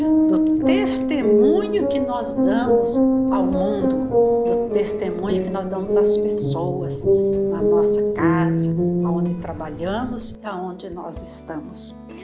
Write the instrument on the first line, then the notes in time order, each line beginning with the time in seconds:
tuba
0.00 D#4
0.62 C4
1.21 G#3
1.80 C#4
2.36 C4
2.66 A#3
2.92 C4
3.51 C#4
3.81 C4
4.10 A#3
4.68 G#3
5.28 F#3
5.86 G#3
6.41 C#3
7.04 G3
7.58 G#3
8.19 E3
8.76 F3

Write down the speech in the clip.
do testemunho que nós damos ao mundo, do testemunho que nós damos às pessoas na nossa casa, aonde trabalhamos e aonde nós estamos.